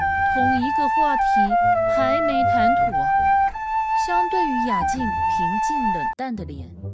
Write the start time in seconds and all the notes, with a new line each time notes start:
0.00 G5
0.60 A5
1.18 G5
1.49 F5
1.75 E5
2.31 F5
2.91 G5
3.52 A5
4.68 B5
4.80 G5
4.98 A5